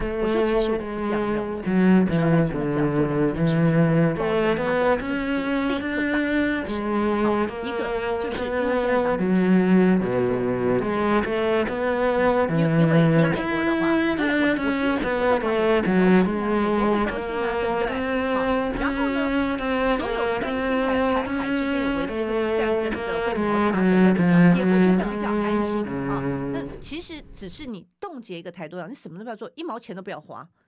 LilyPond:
\new Staff \with { instrumentName = "cello" } { \time 4/4 \tempo 4 = 72 a4 gis4 fis8 e8 d4 | e4 a8 b8 cis'4 d'4 | gis4 ais4 b4 fis4 | b,4 gis8 a8 b4 e4 |
e'4 d'8 cis'8 b8 a8 fis8 gis8~ | gis8 ais4 c'4 cis'4 c'8 | ais8 c'4 cis'4 a4 ais8 | gis8 fis8 f8 fis8 gis4 cis4 | }